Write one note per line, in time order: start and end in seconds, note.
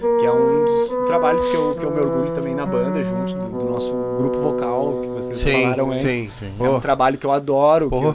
0.00 0.87 A#3
0.87 1.74 B3
1.74 2.61 E3
2.64 3.49 F#3
3.49 6.10 B2